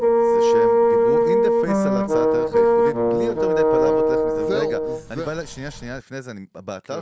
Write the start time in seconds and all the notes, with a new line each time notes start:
0.00 A#3
1.65 G3
2.07 D#3
2.52 A#3
2.92 A#2
3.34 D#3